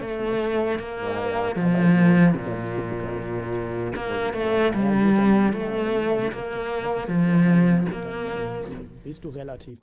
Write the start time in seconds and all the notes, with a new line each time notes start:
0.00 A3
0.79 A#3
1.55 F3
2.35 A#2
3.95 A#3
4.33 A3
4.74 G3
5.52 A3
6.32 A#3
7.07 F3
7.92 A#3